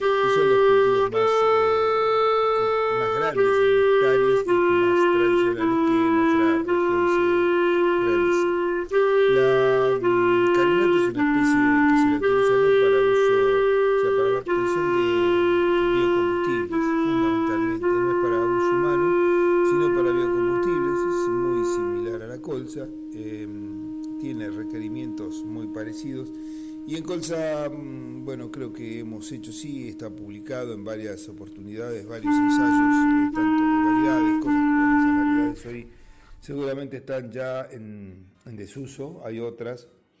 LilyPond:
\new Staff \with { instrumentName = "clarinet" } { \time 4/4 \tempo 4 = 54 g'4 a'2 g'4 | f'4 e'4 f'2 | g'4 f'4 d'4 g'4~ | g'4 f'2 e'4 |
f'1 | dis'1~ | dis'1~ | dis'4 d'4 dis'4 d'4 | }